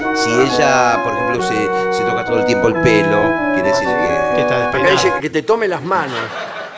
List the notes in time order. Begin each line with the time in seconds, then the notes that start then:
0.00 D#4 F#4 A#4 F#5
0.48 B3 D#5 G#5
0.92 C#4 F4 C#5
1.14 B4
1.35 F#3 F#4 A#4 F#5
2.25 B3 D#4 B4
2.72 E3 E4 G#5
3.19 E4
3.38 D4 C#5
3.63 C#4 A5
3.83 B3 F#4 D5
4.08 C#4 G#5
4.30 B3
4.76 C#4 F4 C#5
4.96 B4